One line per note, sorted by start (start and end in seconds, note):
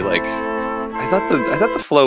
0.00 1.82 A3
0.00 0.90 C4
0.00 0.88 E4
0.00 0.90 A4
0.90 1.81 E4
0.90 1.35 A4
0.90 1.82 C5
1.35 1.80 B4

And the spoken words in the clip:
like I thought the I thought the flow